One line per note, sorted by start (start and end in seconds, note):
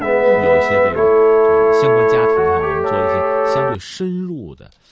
0.00 0.94 G#3
0.00 0.95 B3
0.00 0.92 B4
0.00 0.94 E5
0.92 3.75 A3
0.92 2.36 E4
0.92 2.79 A4
0.92 2.82 C#5
2.36 2.59 F#4
2.62 3.75 G4
2.81 3.75 A4
2.81 3.75 C#5